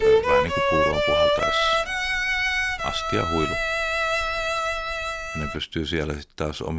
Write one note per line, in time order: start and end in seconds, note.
0.00 0.23 A4
0.23 0.46 B4
0.48 0.93 C#5
0.93 1.39 D5
1.39 1.85 E5
1.85 2.78 F#5
2.78 5.57 E5